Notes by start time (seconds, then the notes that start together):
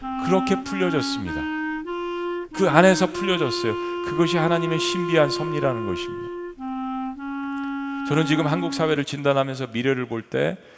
0.01 C4
0.62 C#4
1.24 D#4
1.84 F4
2.51 D#4
3.11 F4
6.56 C4
7.15 C#4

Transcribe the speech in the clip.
그렇게 풀려졌습니다. 그 안에서 풀려졌어요. 그것이 하나님의 신비한 섭리라는 것입니다. 저는 지금 한국 사회를 진단하면서 미래를 볼 때